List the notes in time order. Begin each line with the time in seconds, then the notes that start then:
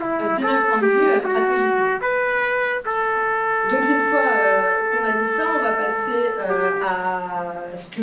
0.00 E4
0.42 A4
0.81 G4
1.23 F#4
2.01 B4
2.85 A4
6.48 G4